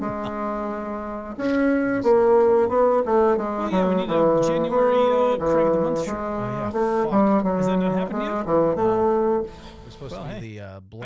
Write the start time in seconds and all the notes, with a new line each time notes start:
0.00 G#3
1.37 C#4
2.03 A#3
2.68 B3
3.05 A3
3.36 G#3
3.70 F#3
4.07 E3
4.69 B3
5.39 E3
6.05 G#3
6.72 A3
7.11 G3
7.43 F#3
8.11 G#3
8.45 E3
8.75 A3